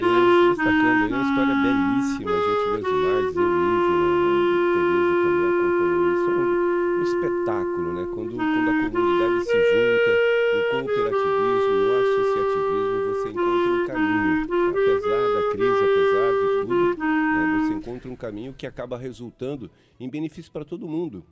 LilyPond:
\new Staff \with { instrumentName = "clarinet" } { \time 4/4 \tempo 4 = 108 f'4 dis'4 cis'2 | gis'4 fis'4 f'2~ | f'1~ | f'2. dis'4 |
f'4 ais'2~ ais'8 gis'8 | g'1 | f'4 dis'4 f'8 g'8 gis'4 | g'2 f'8 dis'4. | }